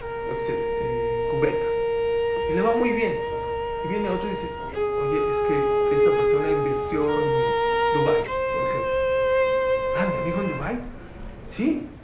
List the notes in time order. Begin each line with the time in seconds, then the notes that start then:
0.00 A#4
4.74 G#4
7.06 A#4
8.26 C5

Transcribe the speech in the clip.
qué sé, eh, cubetas y le va muy bien. Y viene otro y dice, oye, es que esta persona invirtió en Dubai, por ejemplo. Ah, mi amigo en Dubai. ¿Sí?